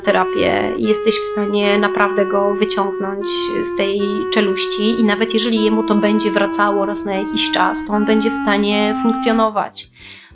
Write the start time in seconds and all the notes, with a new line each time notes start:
0.00 F#4
0.80 G#4
1.59 F#4
3.17 F4
3.95 F#4
5.52 E4
7.09 D#4
7.89 C#4
8.67 C4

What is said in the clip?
terapię, jesteś w stanie naprawdę go wyciągnąć z tej czeluści i nawet jeżeli jemu to będzie wracało raz na jakiś czas, to on będzie w stanie funkcjonować.